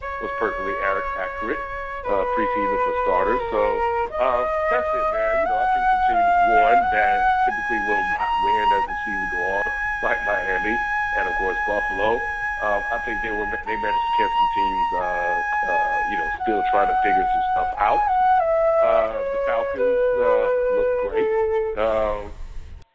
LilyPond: \new Staff \with { instrumentName = "flute" } { \time 4/4 \tempo 4 = 88 cis''2. b'4~ | b'4 ais'4 dis''4. e''8 | fis''4 f''4 fis''4 gis''4 | ais''4 gis''2.~ |
gis''1 | ais''2 gis''2 | fis''2 gis''8 fis''8 e''4 | cis''4 b'2 a'4 | }